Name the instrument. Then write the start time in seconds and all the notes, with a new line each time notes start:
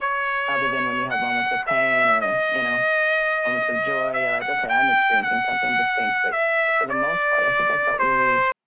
trumpet
0.01 C#5
1.10 F#5
1.66 E5
2.20 D#5
4.13 E5
4.41 F#5
4.69 G5
5.22 F#5
6.32 E5
6.89 D5
7.98 C5